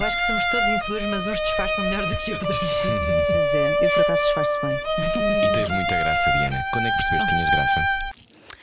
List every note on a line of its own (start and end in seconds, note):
0.00 0.81 F5
0.81 2.43 D#5
2.43 4.84 D5
4.84 5.65 D#5
5.69 6.50 F5
6.50 8.12 G5